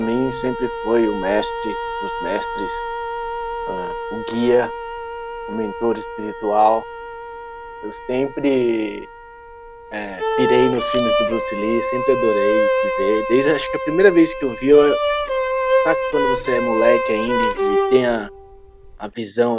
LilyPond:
\new Staff \with { instrumentName = "violin" } { \time 4/4 \tempo 4 = 106 ais'1~ | ais'1~ | ais'1~ | ais'1~ |
ais'2 a'4 d''4 | c''1~ | c''2 d''4 c''4~ | c''8 b'8 c''4. b'8 g'4 | }